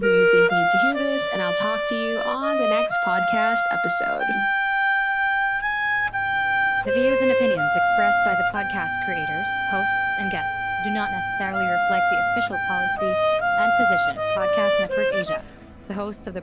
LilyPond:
\new Staff \with { instrumentName = "clarinet" } { \time 4/4 \tempo 4 = 125 ais'4 f''4 d''2~ | d''4 dis''4 f''2~ | f''8. g''2. gis''16~ | gis''8. g''4. c''4. f''16~ |
f''4.~ f''16 g''2~ g''16~ | g''1 | f''2 g''4 dis''4 | f''4. dis''8 d''4 c''8 d''16 dis''16 | }